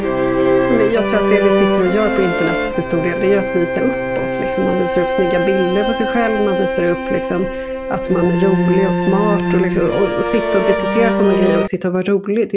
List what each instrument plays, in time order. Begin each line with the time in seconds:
0.00 cello C3, viola E4, violin G4 C5
0.93 cello G3, viola G4, violin B4 D5
1.81 cello A3, viola C4, violin C5 F5
2.30 viola D4
2.72 cello C3, viola E4, violin G5
4.53 cello C4
8.05 cello F3, viola F4, violin A5
9.88 cello A#3, violin A#4 D5
10.35 cello A3
10.77 cello G3, viola G4
11.22 violin D#5